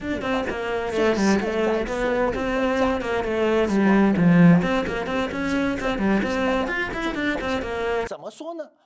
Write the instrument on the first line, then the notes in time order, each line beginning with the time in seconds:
cello
0.00 D4
0.21 C4
0.49 A#3
0.93 A3
1.16 G3
1.40 A3
1.87 B3
2.34 C4
3.01 A#3
3.24 A3
3.68 G3
4.16 F3
4.62 C4
4.86 A#3
5.06 C4
5.31 C#4
5.79 C4
5.98 G3
6.23 C4
6.67 F4
6.93 E4
7.15 D4
7.40 C4
7.62 A#3